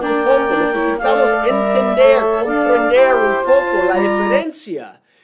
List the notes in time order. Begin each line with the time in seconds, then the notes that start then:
0.00 A#3 D4 D5 G5
0.27 C#4
0.49 D4
0.72 E4 C#5
0.98 A3 A4 D5 F5
1.44 G3 A#4 E5
1.96 A3 A4 C#5
2.43 D4 D5 F5
2.94 E4 G4 C5 G5
3.43 F4 A5
3.93 G3 D5 A#5